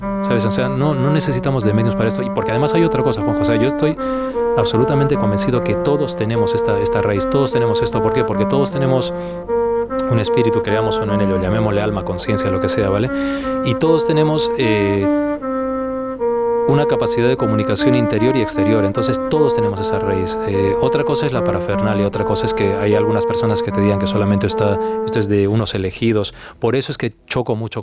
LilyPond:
\new Staff \with { instrumentName = "bassoon" } { \time 4/4 \tempo 4 = 76 g4 fis4 g4 a4 | d'4 c'8 ais8 a8 g8 f4 | ais4 c'8 ais8 a8 g8 f4 | ais8 c'8 ais8 a8 g8 f4 c'8~ |
c'8 cis'8 c'8 ais4 dis'8 d'8 c'8~ | c'8 ais4. c'8 d'8 dis'8 d'8 | c'8 ais8 a4 ais4 f8 g8 | a4 ais4 g4 a4 | }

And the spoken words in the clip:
¿Sabes? O sea, no, no necesitamos de medios para esto. Y porque además hay otra cosa, Juan José. Yo estoy absolutamente convencido que todos tenemos esta, esta raíz, todos tenemos esto. ¿Por qué? Porque todos tenemos un espíritu, creamos o no en ello, llamémosle alma, conciencia, lo que sea, ¿vale? Y todos tenemos eh, una capacidad de comunicación interior y exterior, entonces todos tenemos esa raíz. Eh, otra cosa es la parafernalia, otra cosa es que hay algunas personas que te digan que solamente está, esto es de unos elegidos, por eso es que choco mucho